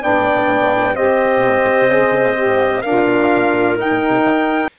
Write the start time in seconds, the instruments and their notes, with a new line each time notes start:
0.00 bassoon B3, saxophone D4, clarinet D5, trumpet G5
0.94 bassoon C4, saxophone G4, clarinet C5, trumpet D#5
1.88 saxophone G#4
2.35 saxophone G4
2.81 bassoon D4, saxophone F4, clarinet A#4, trumpet F5
3.76 bassoon D#4, saxophone D#4, trumpet G5